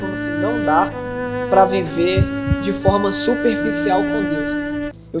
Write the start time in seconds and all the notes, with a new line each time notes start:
0.00 D4
0.92 B3
1.88 C#4
2.81 D4